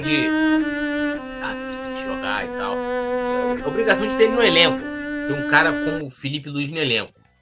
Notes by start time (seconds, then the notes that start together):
0.02 D#4
0.61 D4
1.17 C4
2.37 B3
3.59 C4
4.81 D4